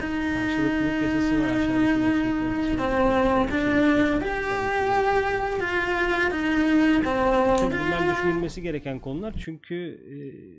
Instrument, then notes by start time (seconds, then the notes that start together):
cello
0.00 D#4
2.78 C4
3.50 D4
4.20 G4
5.60 F4
6.31 D#4
7.04 C4
7.71 F4